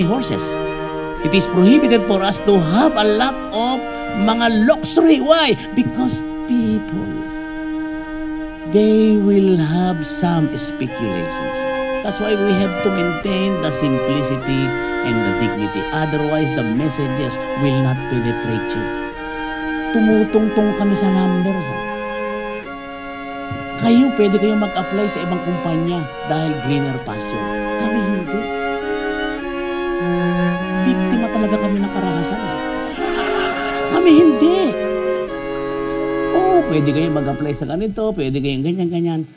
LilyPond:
<<
  \new Staff \with { instrumentName = "violin" } { \time 4/4 \tempo 4 = 51 dis''4 d''4 dis''4 f''4 | g''1~ | g''4~ g''16 gis''4 g''8 f''8 dis''8.~ | dis''16 f''4 g''4 gis''4.~ gis''16~ |
gis''16 g''4 gis''2 f''8.~ | f''2 fis''4 gis''4 | f''8 fis''8 gis''2 fis''4 | f''4 dis''4 cis''2 | }
  \new Staff \with { instrumentName = "violin" } { \time 4/4 ais'2~ ais'8 a'8 ais'4~ | ais'1~ | ais'4~ ais'16 c''4 d''4 c''8.~ | c''16 ais'2 c''4 ais'8.~ |
ais'4~ ais'16 gis'4 c''4 cis''8.~ | cis''2. c''4 | gis'4 cis''4. c''8 ais'4 | gis'8 cis''4 c''8 gis'2 | }
  \new Staff \with { instrumentName = "viola" } { \time 4/4 g'4 f'4 dis'4 d'4 | dis'1~ | dis'2~ dis'16 d'4 g'8.~ | g'16 f'4 dis'2 f'8.~ |
f'16 dis'2 gis'4.~ gis'16~ | gis'2 ais'4 dis'4 | cis'8 dis'8 f'4 dis'4 cis'8 dis'8 | f'16 fis'16 gis'4 fis'8 e'2 | }
  \new Staff \with { instrumentName = "cello" } { \time 4/4 dis4 ais4 c'4 ais4 | dis'1~ | dis'16 d'4 c'4 b4 c'8.~ | c'16 d'4 dis'4 c'4 d'8.~ |
d'16 dis'4 c'4 gis4 cis'8.~ | cis'4 c'4 ais4 gis4 | cis'4. f8 fis8 gis8 ais8 c'8 | cis'4 gis4 cis2 | }
>>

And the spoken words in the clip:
horses. It is prohibited for us to have a lot of mga luxury. Why? Because people, they will have some speculations. That's why we have to maintain the simplicity and the dignity. Otherwise, the messages will not penetrate you. Tumutungtong kami sa numbers. Ha? Kayo, pwede kayong mag-apply sa ibang kumpanya dahil greener pasture. Kami hindi. Biktima talaga kami ng karahasan eh. Kami hindi. Pwede kayo mag-apply sa ganito, pwede kayong ganyan-ganyan.